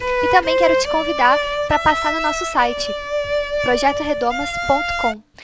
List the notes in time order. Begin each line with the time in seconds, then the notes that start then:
0.00 B4
0.43 C5
0.85 D5
1.69 E5
2.58 D5
4.29 F5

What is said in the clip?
E também quero te convidar para passar no nosso site, projetoredomas.com.